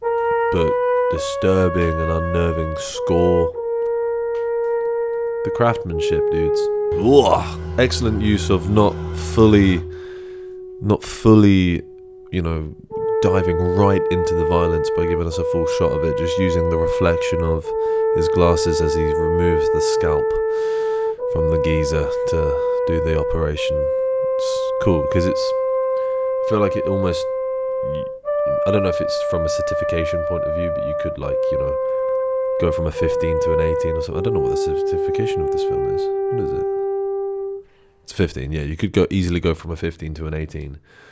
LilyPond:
\new Staff \with { instrumentName = "horn" } { \time 4/4 \tempo 4 = 51 ais'8 b'8 cis''4. b'8 ais'4~ | ais'4 gis'4 fis'2~ | fis'2. a'4~ | a'4 b'2 a'4~ |
a'2 b'2 | c''1 | d''2~ d''8 c''4. | b'4 g'2. | }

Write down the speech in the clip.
but disturbing and unnerving score. The craftsmanship, dudes. Ugh. Excellent use of not fully, not fully, you know, diving right into the violence by giving us a full shot of it, just using the reflection of his glasses as he removes the scalp from the geezer to do the operation. It's cool because it's. I feel like it almost. I don't know if it's from a certification point of view, but you could like you know go from a 15 to an 18 or something. I don't know what the certification of this film is. What is it? It's 15. Yeah, you could go easily go from a 15 to an 18.